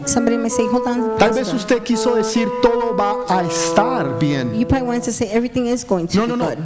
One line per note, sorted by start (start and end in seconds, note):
0.00 0.46 C#4
0.48 0.94 B3
0.95 1.38 A3
1.38 1.85 G#3
1.90 2.33 A3
2.33 3.25 B3
3.26 5.11 E3